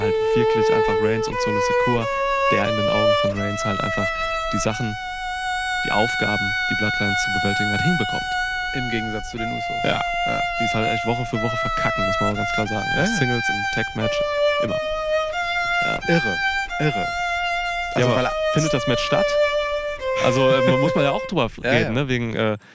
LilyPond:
\new Staff \with { instrumentName = "violin" } { \time 4/4 \tempo 4 = 90 a'2 b'4 cis''4 | d''4 e''2 fis''4~ | fis''1~ | fis''2 f''2~ |
f''4 e''4. f''8 g''4~ | g''4 d''4 dis''4 f''4 | g''4 f''2 dis''4 | d''2 c''2 | }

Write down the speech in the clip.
halt wirklich einfach Reigns und Solo Secure, der in den Augen von Reigns halt einfach die Sachen, die Aufgaben, die Bloodline zu bewältigen hat, hinbekommt. Im Gegensatz zu den Usos. Ja. ja. Die ist halt echt Woche für Woche verkacken, muss man aber ganz klar sagen. Ja, ja. Singles im Tag-Match, immer. Ja. Irre. Irre. Also, ja, aber findet das Match statt? Also äh, muss man ja auch drüber reden, ja. ne? Wegen, äh,